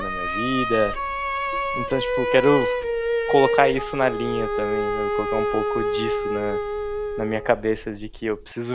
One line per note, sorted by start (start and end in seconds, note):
0.00 0.94 D#5
0.95 1.88 C#5
1.88 2.82 B4
2.83 3.76 A#4
3.77 7.52 G#4